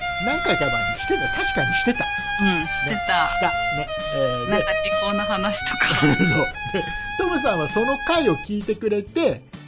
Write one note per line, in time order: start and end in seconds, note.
0.00 0.97 F5
0.98 1.94 G5
1.94 2.65 G#5
2.65 2.89 G5
2.92 3.87 F5
3.87 5.56 D#5
5.56 6.53 F#5
6.54 8.45 G#5